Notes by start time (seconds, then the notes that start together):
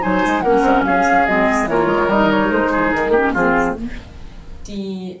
0.00 F#3 D#4 C5 G#5
0.26 G#3
0.40 A#3 C#4 A#4 F#5
0.62 C4
0.84 C#4 G#4 F5
1.26 G#3 C4 D#5
1.68 A#3 F4 A#4 C#5
1.86 G#3
2.07 G3 D#4 D#5
2.30 C#5
2.51 G#3 C5
2.71 G#4
2.92 D#3 A#4
3.11 C#4 G4
3.33 F3 C4 F4 G#4